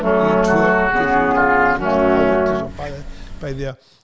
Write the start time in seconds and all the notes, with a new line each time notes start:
0.00 F#3 A3 C#4 A4
0.46 F#4
0.89 C#3 B3 G#4
1.35 F4
1.75 F#2 A3 C#4 F#4